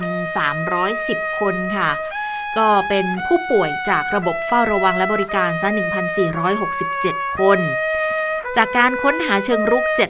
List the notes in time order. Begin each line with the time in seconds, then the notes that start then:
0.00 D#5
2.10 G#5
3.16 F#5
4.22 E5
5.28 D#5
6.33 C#5
7.36 D#5
8.44 B4
9.49 D#5